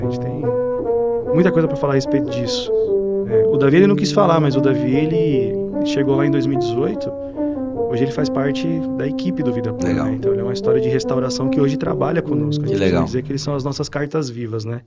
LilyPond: \new Staff \with { instrumentName = "tuba" } { \time 4/4 \tempo 4 = 147 b,4 b4 ais4 b4 | cis'4 d'8 cis'8 b8 a8 g4 | a4 d2 d'4 | ais8 a8 g4 d'4 e'4 |
f'4 cis'4 d'8 c'8 ais4 | c'2. b4 | c'4 g4 a4 b4 | c'4 fis4 d4 g4 | }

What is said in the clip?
A gente tem muita coisa para falar a respeito disso. É, o Davi ele não quis falar, mas o Davi ele chegou lá em 2018. Hoje ele faz parte da equipe do Vida Legal. né? Então ele é uma história de restauração que hoje trabalha conosco. A Que gente costuma legal. dizer que eles são as nossas cartas vivas, né?